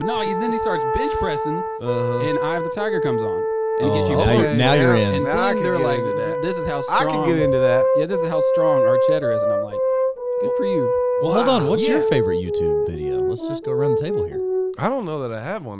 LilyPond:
\new Staff \with { instrumentName = "horn" } { \time 4/4 \tempo 4 = 130 a'1 | b'2 a'2~ | a'2 b'2~ | b'2. c''8 b'8 |
c''4. b'8 c''2 | d''4 c''4 b'2~ | b'4 a'2 gis'4 | fis'4 e'8 a'4 gis'8 fis'4 | }